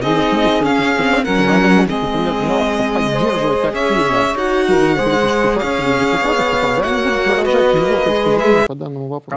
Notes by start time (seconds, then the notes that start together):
0.00 C4 D#4 G#4 D#5
0.62 C#4 F5
0.96 C4
1.22 F#3 C#4 A#4 F#5
1.85 G#3 C4 G#4 D#5
3.12 G#4 C5
3.72 C#4 C#5 E5
4.34 D#4 F#4 F#5
4.67 A#4
4.95 G#3 G#4 C5
5.58 C#4 C#5 F5
6.20 B3
6.82 A#3 F#4 F#5
7.43 B3 B4 D#5
7.77 A#3
8.06 G#3 G#4
8.38 E5